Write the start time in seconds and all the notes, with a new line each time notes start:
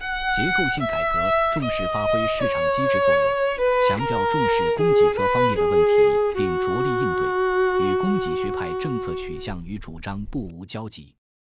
0.00 F#5
0.80 E5
1.61 D#5
2.39 C#5
3.57 B4
3.98 A#4
4.77 G#4
5.16 B4
5.55 G#4
6.34 F#4